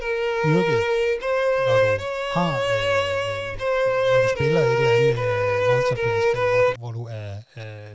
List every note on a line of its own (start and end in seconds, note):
0.00 1.18 A#4
1.21 1.98 C5
1.98 3.56 C#5
3.59 4.35 C5
4.35 5.14 A#4
5.15 5.94 B4
5.95 6.34 A#4
6.34 6.74 B4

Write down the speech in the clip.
dyrket, når du har, øh, øh, når du spiller et eller andet øh, multiplayer-spil, hvor du, hvor du er, er